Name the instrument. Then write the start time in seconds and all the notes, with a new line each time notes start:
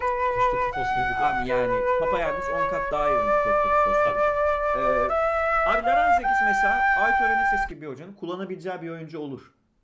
flute
0.00 B4
0.72 F#5
1.47 B4
2.23 C#5
2.92 D5
5.09 E5
5.82 F5
6.22 G5